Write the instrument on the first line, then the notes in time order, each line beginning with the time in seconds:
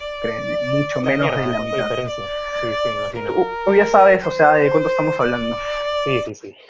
violin
0.00 D5
1.03 D#5
2.07 D5
3.14 A#4
4.22 C5
5.20 D5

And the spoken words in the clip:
Créeme, mucho menos de la mitad. diferencia. Sí, sí, me imagino. Tú, ya sabes, o sea, de cuánto estamos hablando. Sí, sí, sí.